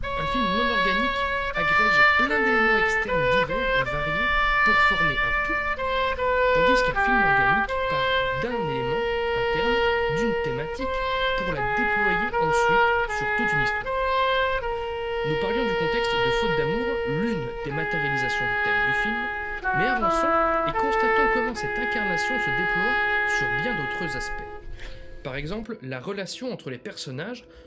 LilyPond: \new Staff \with { instrumentName = "oboe" } { \time 4/4 \tempo 4 = 78 cis''2 d''4 a'4 | b'8 c''8 d''2~ d''8 c''8 | b'4 g'4 c''4 ais'4~ | ais'2 c''4 gis'4 |
ais'4 gis'4 c''4 ais'4~ | ais'2. gis'4~ | gis'4. fis'8 e'4 a'4 | gis'1 | }